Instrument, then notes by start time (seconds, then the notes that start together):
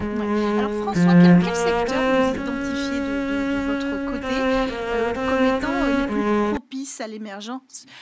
cello
0.00 G#3
0.94 F3
1.41 A#3
1.87 C4
2.37 C#4
4.22 C4
4.69 A#3
5.15 C4
5.62 C#4
6.08 G#3